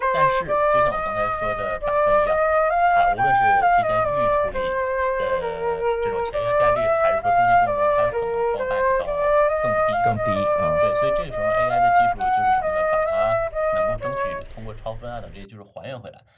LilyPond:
\new Staff \with { instrumentName = "flute" } { \time 4/4 \tempo 4 = 133 c''4 d''4 dis''2 | d''4 dis''4 f''4 g''4 | f''8 dis''8 d''4 c''2 | ais'2 d''4 e''4 |
f''4 d''4 ais'4 c''4 | d''4 dis''4 f''8 dis''8 d''4~ | d''4 dis''4 f''4 fis''4 | dis''4 e''4 dis''4 cis''4 | }